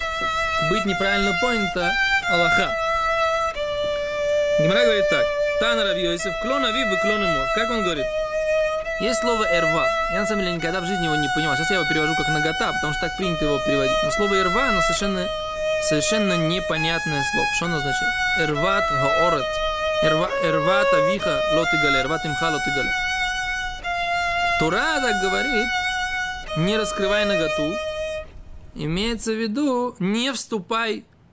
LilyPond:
\new Staff \with { instrumentName = "violin" } { \time 4/4 \tempo 4 = 68 e''4 f''4 g''8 f''8 e''4 | d''2. e''4~ | e''4 dis''4 e''2 | fis''2. dis''4 |
e''4 dis''2 gis''4 | fis''4 e''4 dis''4 cis''4 | dis''8 f''8 fis''2 f''4 | fis''2 dis''2 | }